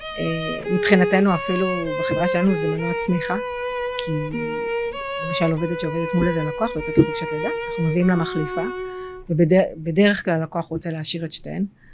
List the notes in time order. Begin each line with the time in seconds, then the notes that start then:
0.00 D#5
0.63 G#4
1.27 C#5
1.85 C5
2.47 G#4
2.77 A#4
3.08 B4
4.31 A#4
4.92 C#5
5.56 B4
6.77 A#4
8.00 F#4